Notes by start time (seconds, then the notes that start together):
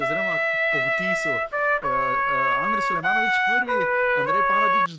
0.00 E5
1.51 D5
1.82 C#5
3.02 F#5
3.67 B4
4.26 C#5